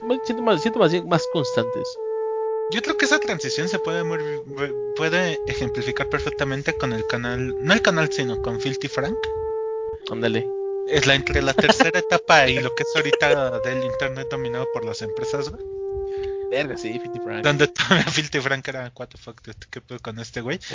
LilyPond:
\new Staff \with { instrumentName = "horn" } { \time 4/4 \tempo 4 = 108 a'2 b'4. a'8~ | a'4 gis'4 a'2 | gis'1 | a'4 g'2. |
a'2 g'2 | f'8. g'16 a'4 ais'2 | c''4. ais'4. a'4 | g'2 f'2 | }